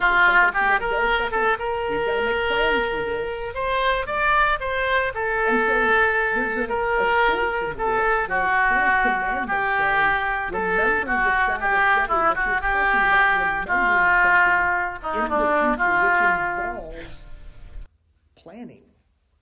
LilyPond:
\new Staff \with { instrumentName = "oboe" } { \time 4/4 \tempo 4 = 114 f'4 g'8 ais'4 a'8 ais'4~ | ais'2~ ais'8. c''4 d''16~ | d''8. c''4 a'2~ a'16~ | a'8. ais'2 a'4 fis'16~ |
fis'2 g'2 | a'4 fis'4 g'4 e'8 fis'8 | g'2 f'2~ | f'8 dis'8 d'4 f'2 | }